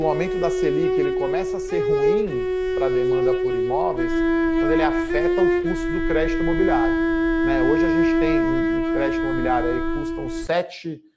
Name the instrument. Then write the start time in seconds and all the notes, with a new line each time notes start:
viola
0.01 F#4
1.68 G#4
2.28 F#4
3.96 E4
5.08 F4
5.64 E4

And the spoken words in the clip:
o aumento da Selic ele começa a ser ruim para a demanda por imóveis quando ele afeta o custo do crédito imobiliário. Né? Hoje a gente tem um, um crédito imobiliário aí, custa uns 7,